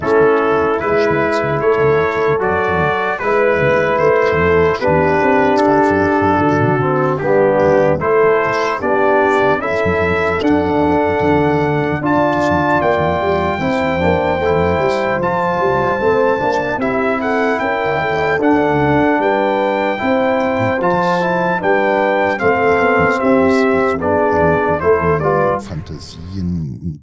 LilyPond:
<<
  \new Staff \with { instrumentName = "trumpet" } { \time 4/4 \tempo 4 = 75 a'4 b'4 cis''4 d''4 | b'4 c''4 b'4 a'4~ | a'4 g'4 c''4 d''4 | e''4 fis''2 a''4 |
g''2. a''4~ | a''4 e''8 fis''8 g''4 fis''4 | g''2 a''4 g''4 | f''4 e''4 d''4 c''8 d''8 | }
  \new Staff \with { instrumentName = "horn" } { \time 4/4 e'2 a'2 | b'4. a'8 g'2 | fis'4 d'4 a'4 g'4 | a'2. d''4~ |
d''4 c''2.~ | c''4 g'8 a'8 ais'8 a'4. | b'4 c''2 b'4 | a'4 g'4 gis'4 a'8 b'8 | }
  \new Staff \with { instrumentName = "trombone" } { \time 4/4 cis'4 e'2 fis'4 | e'2 d'2~ | d'8 c'8 b4 e'4 d'4 | e'4 d'2 f'4~ |
f'4 e'8 d'8 e'4 f'4 | c'8 d'8 e'2 d'4~ | d'4 e'4 f'8 e'8 d'4 | c'2 d'4 e'8 f'8 | }
  \new Staff \with { instrumentName = "tuba" } { \time 4/4 a4 gis4 a4 fis4 | gis4 a4 b8 c'8 d'4 | d4 g4 a4 b4 | cis'4 d'4 d4 d'4 |
ais8 g8 c'8 ais8 a8 g8 f8 g8 | a8 ais8 c'4 cis'4 d'4 | g4 c'4 f4 g4 | a8 b8 c'4 b4 a8 g8 | }
>>